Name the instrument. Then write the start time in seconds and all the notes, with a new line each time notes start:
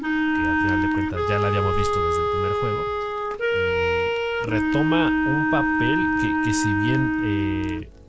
clarinet
0.00 D#4
1.14 G#4
3.39 A#4
4.47 D#4